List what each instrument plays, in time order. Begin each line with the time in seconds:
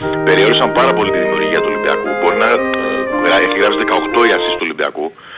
0.00 tuba D#3, trombone D#4, horn G4, trumpet A#4
0.75 tuba F3, horn G#4
1.03 tuba G3, horn A#4, trumpet D#5
1.53 tuba G#3, horn G#4, trumpet C5
1.81 horn A#4
2.04 trombone G#4, horn C5, trumpet F5
2.32 tuba A#3
2.55 tuba C4, trombone G4, trumpet D#5
3.06 tuba D4, trombone F4, trumpet D5
3.33 horn A#4
3.57 tuba D#4, trombone G4, trumpet C5
3.85 horn A4
4.00 horn G4
4.10 trombone F4, tuba F4, horn A4
4.35 trombone D#4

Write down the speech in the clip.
περιόρισαν πάρα πολύ τη δημιουργία του Ολυμπιακού. Μπορεί να ε, γρα- έχει γράψει 18 οι ασίστ του Ολυμπιακού